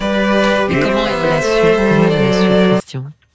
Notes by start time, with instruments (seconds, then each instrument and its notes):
0.00 cello G3, viola G4, violin B4 D5
0.68 cello C4, violin C5 E5
1.07 cello B3
1.41 cello A3, viola A4
1.77 cello G3
2.09 cello F#3, violin D5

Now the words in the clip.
Et, comment en elle fait- l'a su? Comment elle l'a su, Christian?